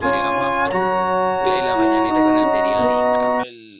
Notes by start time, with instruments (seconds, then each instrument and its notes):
0.00 tuba C#4, trombone F4, horn C#5, trumpet G#5
0.70 tuba F#3, trombone F#4, trumpet A#5
1.44 tuba F#4
1.75 tuba E4
2.07 tuba D#4, horn D#5
2.41 tuba C#4
2.78 tuba B3